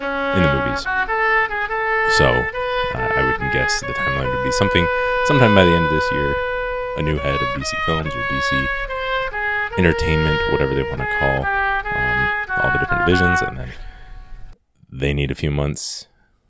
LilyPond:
\new Staff \with { instrumentName = "oboe" } { \time 4/4 \tempo 4 = 142 cis'2 fis'8 a'4 gis'8 | a'2 b'4 a'4 | gis'4 cis''4 b'2~ | b'1~ |
b'4 cis''4 dis''4 cis''4~ | cis''4 c''4 gis'4 ais'4~ | ais'2 gis'4 g'4 | gis'4. fis'4 f'8 fis'4 | }